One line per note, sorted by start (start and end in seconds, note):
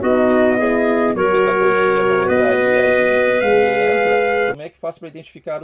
0.00 1.14 B3
0.00 0.59 D#4
0.00 0.57 F#4
0.00 1.16 D#5
0.57 1.16 E4
0.57 1.14 G#4
1.14 2.27 F#3
1.14 3.43 F#4
1.14 2.26 A#4
1.14 2.28 C#5
2.26 3.41 B3
2.26 4.52 B4
2.26 3.40 D#5
3.40 4.54 G#3
3.40 4.54 G#4
3.40 4.53 F5